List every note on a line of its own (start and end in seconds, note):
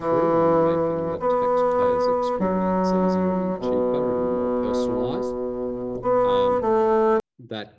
0.00 1.17 E3
1.19 2.39 B3
2.39 3.58 F#3
3.58 5.98 B2
6.02 6.61 B3
6.61 7.20 A3